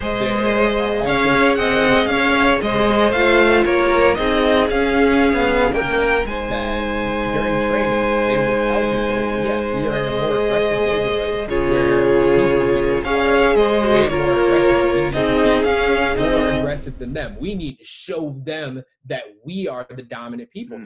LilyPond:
<<
  \new Staff \with { instrumentName = "violin" } { \time 4/4 \tempo 4 = 115 dis''2 f''4 fis''4 | f''4 dis''4 f''4 cis''4 | dis''4 f''2 g''4 | gis''1~ |
gis''2. dis''4~ | dis''2 cis''2~ | cis''4 f''4 dis''4 cis''4~ | cis''4 dis''4 f''4 dis''4 | }
  \new Staff \with { instrumentName = "violin" } { \time 4/4 c''2 cis''4 dis''4 | cis''4 c''2 ais'4 | gis'2. ais'4 | c''1~ |
c''1~ | c''2 gis'2~ | gis'4 cis''4 c''4 ais'4~ | ais'4 gis'2. | }
  \new Staff \with { instrumentName = "viola" } { \time 4/4 gis'1~ | gis'2 f'2 | dis'4 cis'2. | dis'1~ |
dis'2. gis'4~ | gis'2 f'2~ | f'4 gis'4. fis'8 f'4~ | f'4 dis'4 cis'4 dis'4 | }
  \new Staff \with { instrumentName = "cello" } { \time 4/4 gis2 cis'4 c'4 | cis'4 gis4 a4 ais4 | c'4 cis'4~ cis'16 b8. ais4 | gis1~ |
gis1~ | gis2 cis2~ | cis4 cis'4 gis4 ais4~ | ais4 c'4 cis'4 c'4 | }
>>